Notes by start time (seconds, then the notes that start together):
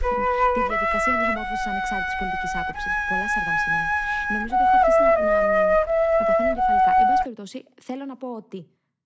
0.02 B4
0.69 E5
1.35 F#5
2.73 G#5
4.50 F#5
4.83 E5
5.15 D#5
5.86 E5
6.55 F#5